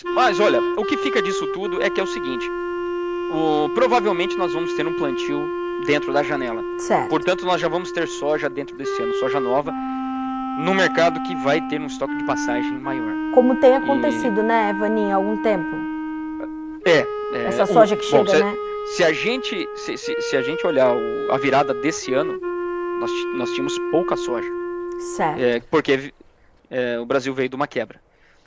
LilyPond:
\new Staff \with { instrumentName = "clarinet" } { \time 4/4 \tempo 4 = 75 f'4 g'4 f'2~ | f'1~ | f'2. g'4 | c'2. d'4 |
dis'1~ | dis'4 gis'2.~ | gis'4 ais'4 gis'4. fis'8 | f'1 | }